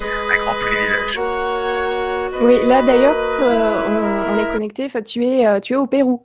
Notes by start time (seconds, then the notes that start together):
0.00 G#3 G#4 B4 D#5
1.13 A#3 F#4 C#5 F#5
2.31 B3 B4 D#5
2.88 A#3
3.43 G#3 E4 E5
4.02 A#4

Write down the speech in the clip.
un grand privilège. Oui, là d'ailleurs, euh, on, on, est connecté, enfin, tu, es, tu es au Pérou